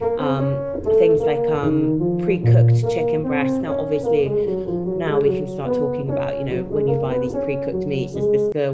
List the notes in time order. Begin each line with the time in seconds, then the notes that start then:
0.00 A#3
0.18 C4
0.38 C#4
0.84 A3
1.19 A#3
1.62 D#3
1.99 F3
2.42 A#2
2.82 A#3
3.23 C4
3.66 C#4
4.03 A#3
4.24 G#3
4.46 F#3
4.67 F3
4.85 F#3
5.07 G#3
5.26 F#3
5.65 B3
6.08 C#4
6.49 F#3
6.71 G#3
6.87 A#3
7.08 B3
7.32 C#4
7.71 F#3
8.14 G#3